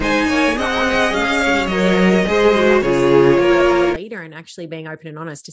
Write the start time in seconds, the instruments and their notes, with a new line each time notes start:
0.00 cello G#3, viola D#4, violin C5 G#5
0.27 cello A#3, violin C#5
0.54 cello C4, viola G#4, violin D#5 F#5
1.12 cello C#4, violin F5
1.41 violin C#5
1.66 cello F#3, viola A#4, violin D#5
2.27 cello G#3, viola G#4, violin C5
2.55 viola F#4
2.81 cello C#3, viola F4, violin G#4 C#5
3.38 cello A#3, violin A#4